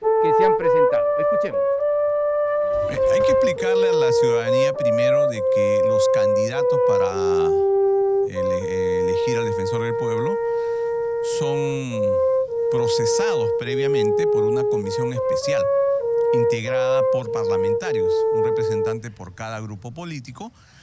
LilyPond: \new Staff \with { instrumentName = "horn" } { \time 4/4 \tempo 4 = 101 a'4 b'8 d''4 cis''8 d''4~ | d''4 c''4 ais'4. c''8 | d''4 c''2 b'4 | g'2 c''8 ais'4.~ |
ais'1 | c''4 ais'2 gis'4~ | gis'4 ais'8 c''8 cis''4 ais'4 | c''4 ais'4 a'2 | }